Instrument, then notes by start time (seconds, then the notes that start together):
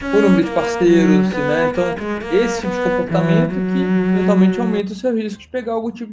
cello
0.01 C#4
0.42 A#3
0.87 F#3
1.32 B3
1.74 A#3
1.99 G#3
2.21 A#3
2.63 B3
3.10 E3
3.49 F#3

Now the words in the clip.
O número de parceiros, né? Então, esse tipo de comportamento que eventualmente aumenta o seu risco de pegar algum tipo